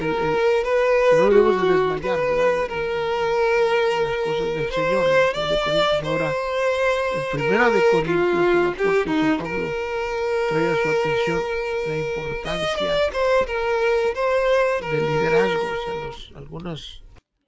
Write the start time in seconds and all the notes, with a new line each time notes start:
0.00 A#4
0.63 B4
1.30 F#4
2.02 B4
2.68 A#4
4.70 C5
5.33 D5
6.04 C5
7.37 A#4
8.06 F4
8.78 G4
9.06 D#4
9.44 A#4
12.44 D#5
12.77 D5
13.12 C5
13.46 A#4
14.14 C5
14.81 A#4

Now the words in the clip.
el, que no debemos de desmayar, ¿verdad? En, las cosas del Señor, en 2 Corintios. Ahora, en Primera de Corintios, el apóstol San Pablo trae a su atención la importancia del liderazgo, o sea, los, algunas,